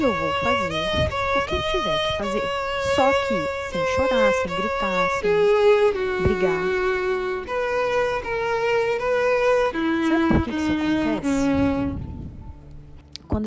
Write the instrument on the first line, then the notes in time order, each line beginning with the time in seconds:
violin
0.00 C#5
0.70 D#5
1.10 C#5
1.47 D#5
2.22 C#5
3.72 C5
4.48 C#5
5.22 G#4
5.94 F#4
7.47 B4
8.24 A#4
8.99 B4
9.73 E4
10.49 D#4
11.22 C#4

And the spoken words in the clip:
eu vou fazer o que eu tiver que fazer. Só que sem chorar, sem gritar, sem brigar. Sabe por que, que isso acontece? Quando